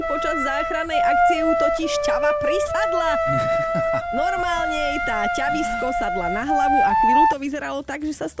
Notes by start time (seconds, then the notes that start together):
0.00 E5
0.90 F5
1.34 E5
1.81 D5
2.67 E5
4.00 F5
6.46 G5
6.88 A5